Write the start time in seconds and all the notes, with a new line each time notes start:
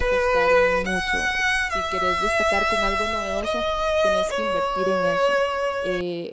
0.00 B4
0.85 F#5
1.69 E5
3.44 D#5
4.30 C#5